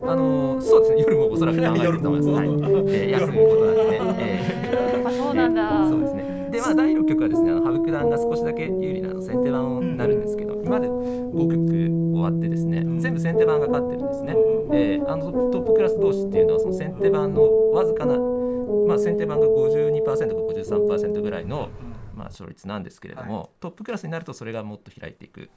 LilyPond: \new Staff \with { instrumentName = "tuba" } { \time 4/4 \tempo 4 = 90 c'4 a4 e4 d4 | g4 a4 fis4 b4 | e'8 dis'8 cis'4 dis'4 e'4 | ais4 fis4 b4 gis4 |
b4 e2. | a8 b8 cis'8 a8 d'8 cis'8 b8 a8 | g8 a8 fis8 g8 a4 b4 | gis4 a2 gis4 | }